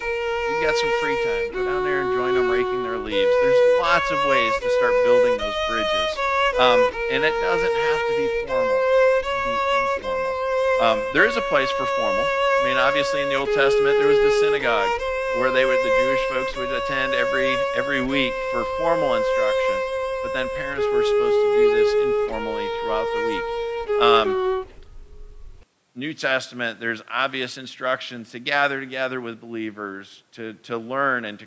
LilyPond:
\new Staff \with { instrumentName = "violin" } { \time 4/4 \tempo 4 = 78 ais'2 fis'2 | b'4 cis''4 b'4 dis''4 | cis''8 b'8 ais'2 c''4 | cis''4 c''4. cis''4.~ |
cis''4. gis'4. ais'8 c''8~ | c''4. cis''2 c''8~ | c''2. gis'4~ | gis'4 ais'2 gis'8 fis'8 | }